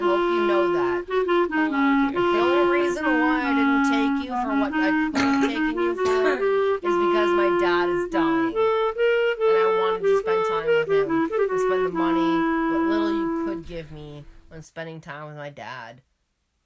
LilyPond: \new Staff \with { instrumentName = "clarinet" } { \time 4/4 \tempo 4 = 141 f'2~ f'8 fis'8 f'8 dis'8 | cis'4 f'2 dis'4 | cis'2 b8 cis'8 dis'4 | cis'4 dis'8 f'8 fis'4 g'4 |
f'2. e'4 | a'4 ais'4 a'4. g'8 | a'4 ais'8 g'8 e'8 a'16 g'16 fis'4 | e'1 | }